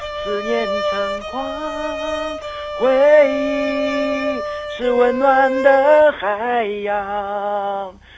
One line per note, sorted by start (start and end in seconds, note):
0.00 1.20 D5
1.21 2.41 D#5
2.41 4.81 D5
4.82 6.02 C5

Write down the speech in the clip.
思念成狂，回忆是温暖的海洋。